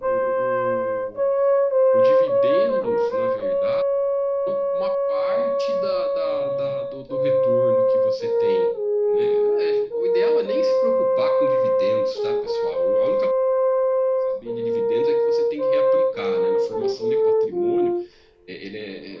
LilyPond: \new Staff \with { instrumentName = "horn" } { \time 4/4 \tempo 4 = 106 c''2 cis''4 c''4 | cis''8. c''16 ais'8 c''8 cis''2~ | cis''1~ | cis''8 c''2 ais'4 gis'8~ |
gis'4. ais'4 c''4.~ | c''4. gis'8 ais'8 c''4.~ | c''4. ais'2 c''8~ | c''8 ais'4 a'16 g'16 a'4 f'4 | }